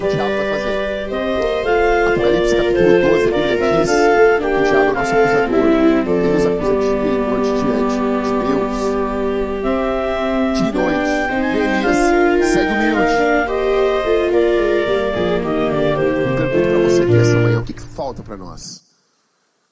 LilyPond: <<
  \new Staff \with { instrumentName = "clarinet" } { \time 4/4 \tempo 4 = 109 d''2 dis''4 f''4 | d''4 c''4 d''8 e''8 f''4 | g''4 f''4 e''4 d''4~ | d''1~ |
d''4. e''2 g''8~ | g''8. gis''16 g''8 f''4 g''4 f''8~ | f''8 dis''4. d''2 | dis''8 d''8 c''2 ais'4 | }
  \new Staff \with { instrumentName = "viola" } { \time 4/4 b'2 c''2~ | c''8 ais'8 a'8 c''8 ais'4 a'4 | g'4 a'4 e'4 a'4 | g'1~ |
g'1~ | g'8 c''4. ais'2~ | ais'8 c''4. ais'4. gis'8 | g'2 f'2 | }
  \new Staff \with { instrumentName = "viola" } { \time 4/4 g'2. f'4~ | f'1 | d'4 c'2. | b1~ |
b4. c'2 d'8~ | d'8 dis'4 f'4. dis'4 | d'8 g'4 f'4. ais4~ | ais2 a4 d'4 | }
  \new Staff \with { instrumentName = "tuba" } { \time 4/4 g2 c'8 ais8 a4 | ais4 f8 a8 ais8 c'8 d'8 a8 | ais4 a4 g4 f4 | g1~ |
g4. c'2 b8~ | b8 c'4 d'4 dis'4 ais8~ | ais4. a8 ais8 gis8 g8 f8 | dis8 d8 dis8 c8 f4 ais,4 | }
>>